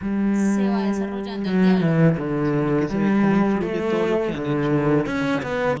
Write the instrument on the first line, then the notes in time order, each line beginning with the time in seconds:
cello
0.01 G3
1.45 F#3
1.80 E3
2.17 D3
2.89 G3
3.61 A3
4.35 D3
5.06 C#4
5.42 B3